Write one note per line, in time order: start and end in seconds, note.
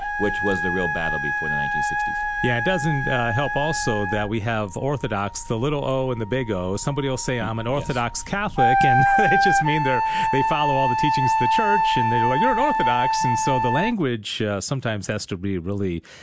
0.00 4.27 G#5
4.27 8.56 A#5
8.56 9.63 G5
9.63 13.92 A5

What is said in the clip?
which was the real battle before the 1960s. Yeah, it doesn't uh, help also that we have Orthodox, the little O and the big O. Somebody will say, I'm an Orthodox yes. Catholic, and they just mean they're, they follow all the teachings of the church, and they're like, you're an Orthodox. And so the language uh, sometimes has to be really